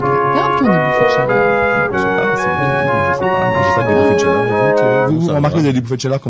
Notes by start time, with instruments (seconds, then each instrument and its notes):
0.00 tuba C#3, trombone F4, horn G#4, trumpet C#5
0.62 tuba B3, trombone F#4, horn B4, trumpet D#5
0.96 tuba A#3
1.26 tuba G#3, trombone G#4, trumpet F5
1.90 tuba F#3, trombone C#4, horn A#4, trumpet F#5
2.22 trombone F#4
2.37 horn B4, trumpet G#5
2.57 tuba C#3, horn C#5
2.86 trombone F4
3.19 tuba F#3, trombone F#4, trumpet A#5
3.53 trombone F4
3.79 tuba G#3, trombone D#4, trumpet G#5
4.16 trombone C#4
4.49 trombone D#4, horn C5
4.76 trumpet F#5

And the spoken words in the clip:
qui la regardent qui ont des bouffées de chaleur. Bon, je sais pas, c'est vous qui le dites, moi je sais pas. Non, Bah, j'ai pas de bouffées de chaleur. Et vous, Thierry Vous, Non, vous remarquez que vous avez des bouffées de chaleur quand